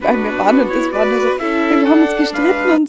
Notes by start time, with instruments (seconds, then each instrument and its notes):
0.00 bassoon B3, viola D4, violin F#4, trumpet B4
0.67 viola E4, trumpet C#5
0.91 viola F#4, violin B4, trumpet D5
1.38 bassoon C#4, viola E4, violin A4, trumpet E5
1.84 viola D4, bassoon D4, trumpet F#5
2.31 bassoon G#3, violin B4, trumpet F5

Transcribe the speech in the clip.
bei mir waren und das war nur so, ja, wir haben uns gestritten und